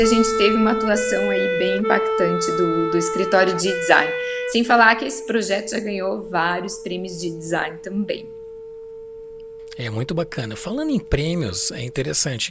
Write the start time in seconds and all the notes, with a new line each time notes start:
0.01 A4
0.93 B4
1.81 A4
3.64 B4
4.55 A4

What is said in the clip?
a gente teve uma atuação aí bem impactante do, do escritório de design. Sem falar que esse projeto já ganhou vários prêmios de design também. É muito bacana. Falando em prêmios, é interessante